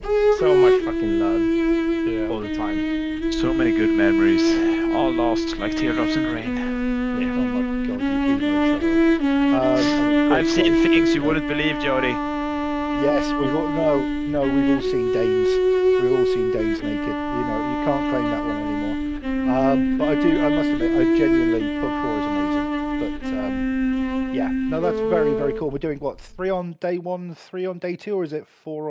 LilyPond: \new Staff \with { instrumentName = "viola" } { \time 4/4 \tempo 4 = 75 gis'8 fis'8 e'2 dis'4 | e'2. dis'4 | b2 cis'8 d'8 e'8 cis'8 | d'4 e'4 d'2~ |
d'2 cis'8 fis'4.~ | fis'8. e'16 d'2. | c'4 d'4 e'4 d'4~ | d'4 c'2 a4 | }